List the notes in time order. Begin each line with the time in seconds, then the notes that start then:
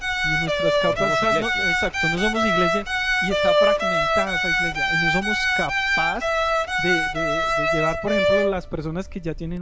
0.00 F#5
0.47 D5
0.95 E5
1.41 F#5
1.93 G5
2.17 F#5
2.34 E5
2.86 F#5
3.30 D5
3.79 E5
4.26 F#5
4.74 G5
5.21 F#5
5.68 G5
6.21 E5
6.66 F#5
7.14 E5
8.06 D5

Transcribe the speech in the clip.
Y nuestras capas, no exacto, no somos iglesia y está fragmentada esa iglesia y no somos capaz de, de, llevar, por ejemplo, las personas que ya tienen